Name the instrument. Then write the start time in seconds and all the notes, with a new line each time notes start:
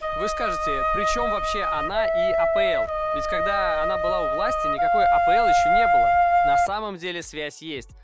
flute
0.00 D#5
1.93 E5
2.86 D#5
4.76 F5